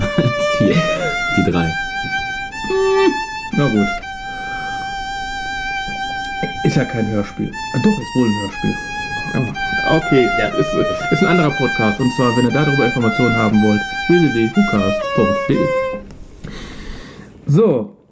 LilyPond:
\new Staff \with { instrumentName = "violin" } { \time 4/4 \tempo 4 = 120 d''4. dis''8 f''4 g''4~ | g''4 a''2 g''8 f''8 | g''1~ | g''2. a''4 |
ais''4 gis''2 g''4 | f''4 dis''4 f''4 g''4 | ais''4 g''4 f''4 g''4~ | g''4 f''8 dis''8 cis''4 c''4 | }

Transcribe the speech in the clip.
als die, die drei. na gut. Ist ja kein Hörspiel. Ah, doch, ist wohl ein Hörspiel. Aber, okay, Ja, ist, ist ein anderer Podcast. Und zwar, wenn ihr darüber Informationen haben wollt, www.hucast.de. So,